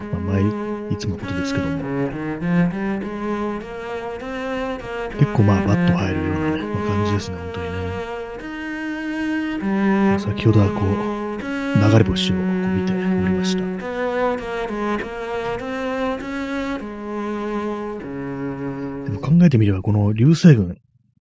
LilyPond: \new Staff \with { instrumentName = "cello" } { \time 4/4 \tempo 4 = 100 gis2 cis'4 cis8 dis8 | f8 g8 gis4 ais4 c'4 | ais8 gis8 g8 f8 dis4 gis4 | ais2 dis'2 |
g4 gis2 cis'4 | fis2. b4 | ais8 gis8 ais4 c'4 cis'4 | gis2 cis2 | }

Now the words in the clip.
まあ、前、いつものことですけども。結構まあ、バッと入るようなね、まあ、感じですね、本当にね。まあ、先ほどはこう、流れ星をこう見ておりました。でも考えてみれば、この流星群、